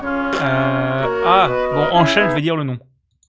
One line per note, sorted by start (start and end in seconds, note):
0.00 0.95 C#3
0.00 0.96 C#4
0.00 0.99 F4
0.00 1.43 C#5
0.98 1.45 A#3
0.98 1.91 F#4
0.98 1.43 A#4
1.43 1.92 B3
1.43 1.67 B4
1.43 1.91 D#5
1.71 1.93 A#4
1.91 2.17 C#4
1.91 2.15 E4
1.91 2.38 G#4
1.91 2.38 E5
2.17 2.38 B3
2.17 2.38 D#4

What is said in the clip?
Ah, bon, enchaîne, je vais dire le nom.